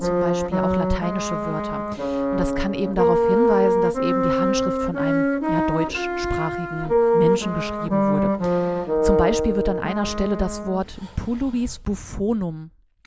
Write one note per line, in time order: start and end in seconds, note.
0.00 0.49 F3
0.50 0.99 F#3
1.00 1.96 G#3
1.96 2.94 C#3
2.96 3.93 A#3
3.93 4.91 C4
4.93 5.41 C#4
5.41 5.90 D#4
5.94 6.88 F4
6.88 7.37 A#3
7.39 7.88 G#3
7.88 8.37 G3
8.39 8.86 F3
8.86 9.83 D#3
9.83 10.81 G#3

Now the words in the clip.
zum Beispiel auch lateinische Wörter. Und das kann eben darauf hinweisen, dass eben die Handschrift von einem ja, deutschsprachigen Menschen geschrieben wurde. Zum Beispiel wird an einer Stelle das Wort puluis buffonum